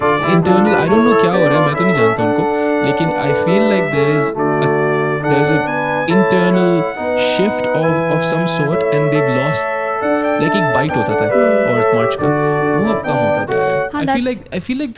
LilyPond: <<
  \new Staff \with { instrumentName = "trumpet" } { \time 4/4 \tempo 4 = 138 d''4 a'8 b'8 cis''4 d''4 | e''4 fis''2. | e''2 d''2 | fis''4 gis''4 a''4 fis''4~ |
fis''2 gis''2 | e''2. fis''8 g''8 | a''4 g''8 fis''8 e''2 | d''2 g''4 fis''4 | }
  \new Staff \with { instrumentName = "horn" } { \time 4/4 a'8 g'8 f'4 e'4 d'4 | a'2. b'4~ | b'4 a'8 e'8 fis'2 | a'4 b'4 cis''2 |
b'1 | cis''2. d''4 | e''4 d''2 cis''4 | a'2 d''4 cis''4 | }
  \new Staff \with { instrumentName = "trombone" } { \time 4/4 f'8 e'8 d'4 a8 a'8 g'8 f'8 | e'8 cis'8 d'2.~ | d'4 cis'4 a2 | d'2 e'2 |
dis'2 e'2~ | e'4 a'2.~ | a'4 d'4 b'4 a'8 g'8 | fis'4. e'8 d'4 fis'4 | }
  \new Staff \with { instrumentName = "tuba" } { \time 4/4 d8 e8 f8 g8 a4 b4 | cis'8 a8 d'4. cis'8 b8 a8 | g4 a4 d2 | d'8 cis'8 b4 a2 |
b2 e2 | a2. d'4~ | d'8 cis'8 b8 a8 g4 a4 | d4 d'8 cis'8 b4 a4 | }
>>